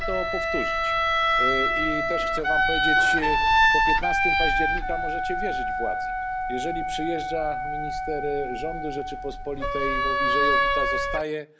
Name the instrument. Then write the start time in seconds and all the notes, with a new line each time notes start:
oboe
0.00 E5
2.43 F#5
3.21 A5
4.01 G5
4.81 F#5
9.60 C#5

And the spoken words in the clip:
to powtórzyć. I też chcę Wam powiedzieć, po 15 października możecie wierzyć władzy. Jeżeli przyjeżdża minister rządu Rzeczypospolitej i mówi, że Jowita zostaje,